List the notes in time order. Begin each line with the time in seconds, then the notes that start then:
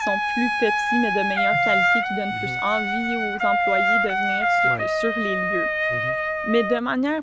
0.00 G#5
1.36 F5
2.02 F#5
3.39 F5
4.08 F#5
4.42 F5
4.78 D#5